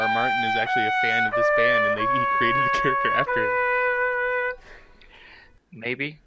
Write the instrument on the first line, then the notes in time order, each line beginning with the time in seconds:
trumpet
0.00 G5
0.66 F#5
1.31 D5
1.97 C#5
3.26 B4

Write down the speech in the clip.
R. Martin is actually a fan of this band and they he created the character after him? Maybe.